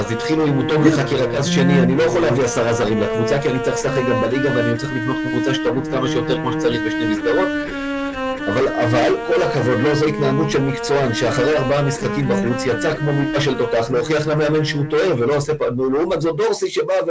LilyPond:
\new Staff \with { instrumentName = "cello" } { \time 4/4 \tempo 4 = 125 ais4 dis4 ais,4 f4 | ais,4 ais4 a4 ais4 | c'4 d'4 dis'2 | dis2 dis'4 d'4 |
cis'4 c'8 d'8 dis'4 ais4 | dis'4 gis4 ais4 dis'8 d'8 | c'8 ais8 gis8 g8 c'8 d'8 dis'4 | ais4 dis2. | }